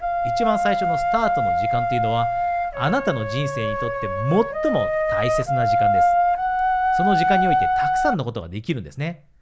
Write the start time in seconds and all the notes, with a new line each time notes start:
0.00 F5
2.72 C#5
4.52 D#5
5.45 F5
6.36 F#5